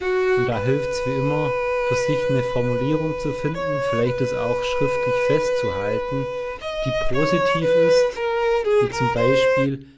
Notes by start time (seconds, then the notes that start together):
0.00 F#4
0.52 B4
3.54 C#5
4.04 B4
6.61 D#5
7.14 C#5
7.61 B4
8.15 A#4
8.64 G#4
8.91 A#4
9.16 C5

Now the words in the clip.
Und da hilft es wie immer, für sich eine Formulierung zu finden, vielleicht es auch schriftlich festzuhalten, die positiv ist, wie zum Beispiel,